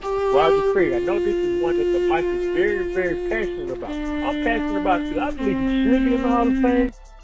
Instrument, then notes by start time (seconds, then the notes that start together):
viola
0.02 G4
0.77 F4
3.86 D4
5.37 C4